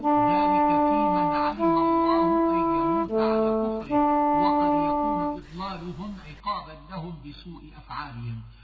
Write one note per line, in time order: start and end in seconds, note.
0.00 1.54 D4
1.54 3.05 E4
3.05 3.82 A3
3.86 5.40 D4